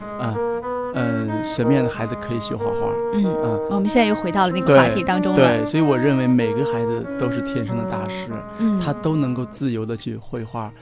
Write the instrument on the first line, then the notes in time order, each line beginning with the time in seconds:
bassoon
0.00 G#3
0.33 A#3
0.61 B3
0.93 C#4
1.27 D#4
1.61 D#3
1.93 G#3
2.58 A#3
3.21 D#3
3.83 D#4
4.49 C4
5.11 D4
5.72 D#4
6.38 A#3
7.01 C#4
7.66 F#3
8.28 G#3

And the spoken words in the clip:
啊。嗯，什么样的孩子可以学画画？嗯啊，我们现在又回到了那个话题当中了。对，所以我认为每个孩子都是天生的大师，嗯，他都能够自由的去绘画。